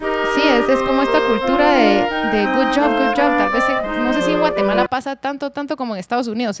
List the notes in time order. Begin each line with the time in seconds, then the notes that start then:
0.00 D#4 G4 A#4 D#5
0.34 D4
0.69 C4 C5
1.05 A#3
1.40 C4 F4 F5
1.73 D4 A#4
2.09 D#4 G5
2.43 C4 D#5
2.78 A3 C5 F5
3.13 B3 D4 D5
3.48 C4 D#5
3.82 G#3 D#4 C5
4.18 F3 G#4 D5
4.53 G3 G4 B4
4.72 F4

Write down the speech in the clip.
sí, es, es como esta cultura de, de good job, good job. Tal vez, eh, no sé si en Guatemala pasa tanto, tanto como en Estados Unidos.